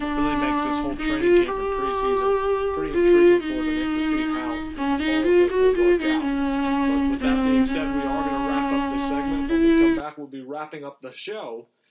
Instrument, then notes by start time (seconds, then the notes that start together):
viola
0.00 D4
0.98 D#4
1.21 F4
1.46 G4
2.94 F4
3.40 D#4
4.77 C#4
4.99 D#4
5.24 F4
5.50 F#4
5.75 F4
5.99 D#4
6.20 C#4
7.20 C4
7.67 C#4
9.49 E4